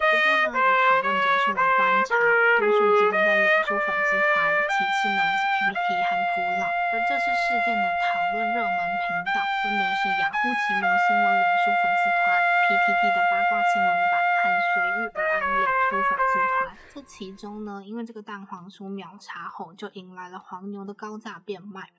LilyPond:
\new Staff \with { instrumentName = "trumpet" } { \time 4/4 \tempo 4 = 115 dis''4 c''4 cis''4 c''4 | ais'4 gis'4 dis''4 d''4~ | d''4 g''2 f''4~ | f''1~ |
f''4.~ f''16 g''2 gis''16~ | gis''8. f''2.~ f''16~ | f''1~ | f''4 dis''8 cis''8 c''8 cis''8 c''4 | }